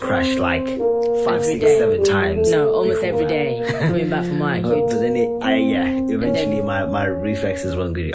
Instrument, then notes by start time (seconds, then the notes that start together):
tuba
0.02 C4
0.79 A#3
1.60 A3
1.97 G3
2.34 A3
3.11 A#3
3.89 F3
4.69 A#3
5.43 C4
6.23 C#4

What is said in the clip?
crashed like five, Every six, day. seven times. no, almost every that. day coming back from work. But then it, I, yeah, eventually my, my reflexes weren't good.